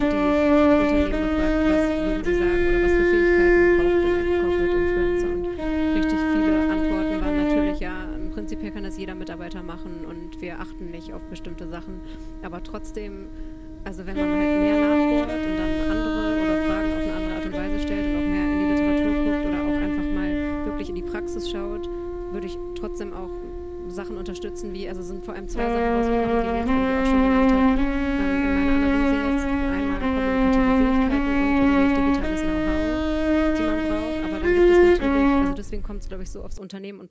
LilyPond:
\new Staff \with { instrumentName = "viola" } { \time 4/4 \tempo 4 = 54 d'4 dis'4 f'2~ | f'4 dis'4. d'8 dis'4~ | dis'1~ | dis'8. d'4 dis'2 d'16~ |
d'2~ d'8. f'4~ f'16~ | f'2. ais4 | c'4 cis'2 c'4 | cis'4 dis'2 f'8 cis'8 | }